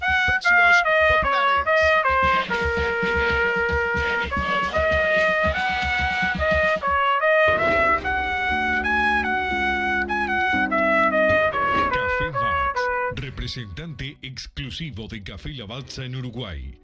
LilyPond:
\new Staff \with { instrumentName = "trumpet" } { \time 4/4 \tempo 4 = 146 fis''4 f''4 dis''4 cis''4 | dis''4 c''4 ais'2~ | ais'2~ ais'8 cis''4 dis''8~ | dis''4. fis''2 dis''8~ |
dis''8 cis''4 dis''4 e''4 fis''8~ | fis''4. gis''4 fis''4.~ | fis''8 gis''8 fis''4 e''4 dis''4 | cis''4 b'4 cis''4 b'4 | }